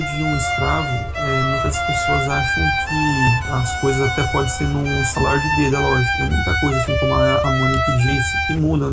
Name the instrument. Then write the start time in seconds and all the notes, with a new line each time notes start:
violin
0.00 F5
1.14 E5
1.73 F5
2.29 G5
2.86 A5
3.41 F#5
4.84 G5
5.14 A5
5.72 G5
6.31 F#5
6.71 E5
6.87 D5
7.43 E5
7.98 G5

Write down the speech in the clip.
de um escravo, é, muitas pessoas acham que as coisas até podem ser num salário de dedo, é lógico. Tem muita coisa, assim como a, a Monique disse, que muda,